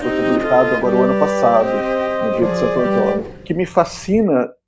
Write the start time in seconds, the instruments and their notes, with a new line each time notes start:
0.00 double bass C4, cello D#4, horn G4, clarinet D#5
0.41 cello F4, horn A4
0.80 double bass G3, cello G4, horn B4, clarinet D5
1.58 double bass C4, horn C5, clarinet D#5
2.40 double bass F3, cello G#4, clarinet D5
2.79 double bass G3, cello G4, horn B4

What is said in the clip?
foi publicado agora o ano passado, no dia de Santo Antônio. O que me fascina